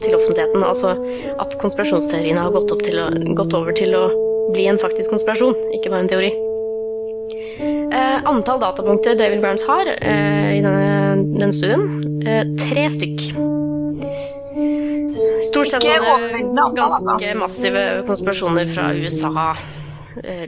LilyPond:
\new Staff \with { instrumentName = "tuba" } { \time 4/4 \tempo 4 = 99 a4 b4 cis'4 d'4 | gis4 e4 a2~ | a1~ | a8 d'4 cis'4 a4.~ |
a8 d2.~ d8~ | d2 d'4 cis'4 | d'4 a4 ais4 b4 | fis4 b4 fis8 e8 d8 dis8 | }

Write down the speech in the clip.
til offentligheten. Altså at konspirasjonsteoriene har gått, å, gått over til å bli en faktisk konspirasjon, ikke bare en teori. Eh, antall datapunkter David Grimes har eh, i denne, denne studien, eh, tre stykk. Stort sett sånne ganske massive konspirasjoner fra USA. Eh,